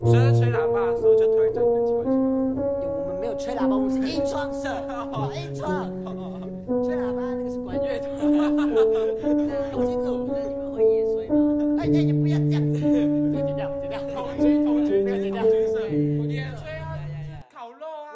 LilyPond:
\new Staff \with { instrumentName = "tuba" } { \time 4/4 \tempo 4 = 117 ais,4 ais4 a4 ais4 | c'4 cis'2 c'4 | cis'2 cis4 fis4~ | fis4 b2 cis'4 |
d'4 a4 d'8 cis'8 b4 | cis'4 a4 d'4 d4~ | d4 d'4 cis'2 | d'4 g4 a4 d4 | }